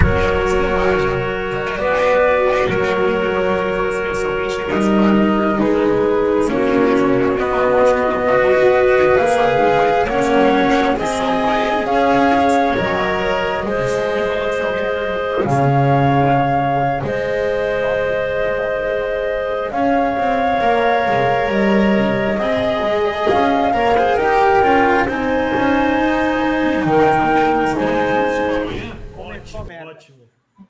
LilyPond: <<
  \new Staff \with { instrumentName = "flute" } { \time 4/4 \tempo 4 = 67 cis''2 d''4 cis''4~ | cis''4~ cis''16 dis''4 b'4 cis''8.~ | cis''16 dis''2 f''4 fis''8.~ | fis''16 gis''4 f''4 dis''4.~ dis''16~ |
dis''4~ dis''16 f''4.~ f''16 dis''4~ | dis''2 f''2 | dis''2 f''4 g''4 | gis''2 g''4 gis''4 | }
  \new Staff \with { instrumentName = "clarinet" } { \time 4/4 ais'2 b'4 ais'4~ | ais'2~ ais'16 gis'4 fis'8.~ | fis'4~ fis'16 b'2 cis''8.~ | cis''16 dis''4 cis''2 c''8.~ |
c''4~ c''16 cis''4.~ cis''16 c''4~ | c''2 cis''2~ | cis''4 dis''4. cis''16 c''16 ais'4 | c''2 ais'4 c''4 | }
  \new Staff \with { instrumentName = "cello" } { \time 4/4 fis'1~ | fis'4~ fis'16 dis'2 cis'8.~ | cis'16 b4 fis'4 gis'4 cis'8.~ | cis'16 gis'2 ais'4 gis'8.~ |
gis'1~ | gis'2. ais'4~ | ais'4 gis'4. ais'16 gis'16 g'8 f'8 | dis'1 | }
  \new Staff \with { instrumentName = "double bass" } { \time 4/4 fis2 b4 fis4~ | fis4~ fis16 g4 gis4 ais8.~ | ais16 b2 ais8 gis8 ais8.~ | ais16 c'4 cis'4 fis4 gis8.~ |
gis4~ gis16 cis4.~ cis16 gis4~ | gis2 cis'8 c'8 ais8 gis8 | g4 c'8 gis8 cis'8 ais8 dis'8 cis'8 | c'8 cis'8 dis'4 dis4 gis4 | }
>>